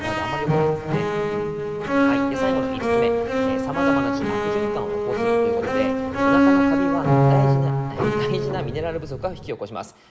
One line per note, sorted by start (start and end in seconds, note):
0.00 0.47 D#4
0.47 0.91 D#3
0.91 1.86 G#3
1.87 2.33 C#4
2.33 2.80 C4
2.80 3.27 A#3
3.27 3.73 C4
3.73 4.21 C#4
4.22 5.16 G#3
5.16 5.63 A#3
5.66 6.13 C4
6.14 7.05 C#4
7.05 7.99 C#3
8.02 8.49 G#3